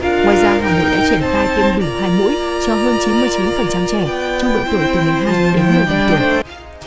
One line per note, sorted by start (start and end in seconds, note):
0.00 0.60 D4
0.00 0.60 F4
0.00 1.20 A#4
0.00 0.61 F5
0.60 1.19 D#4
0.60 1.82 D#4
0.60 1.21 G5
1.19 1.79 C4
1.19 1.79 C5
1.19 1.80 A5
1.79 4.06 A#3
1.79 4.66 F4
1.79 4.64 D5
1.79 4.05 A#5
4.05 4.66 B3
4.05 5.25 G5
4.66 5.26 C4
4.66 5.25 E4
4.66 5.86 C5
5.25 5.87 F3
5.25 5.55 F4
5.25 5.56 A5
5.56 5.87 E4
5.56 6.42 G5
5.86 6.17 G3
5.86 6.42 D4
5.86 6.16 D5
6.17 6.42 A3
6.17 6.42 C5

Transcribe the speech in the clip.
Ngoài ra, Hà Nội đã triển khai tiêm đủ 2 mũi cho hơn 99% trẻ trong độ tuổi từ 12 đến 17 tuổi.